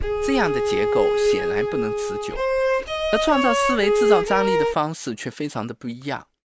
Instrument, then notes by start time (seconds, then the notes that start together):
violin
0.02 G#4
2.35 C5
2.87 D#5
3.30 C#5
3.81 G#4
4.27 A#4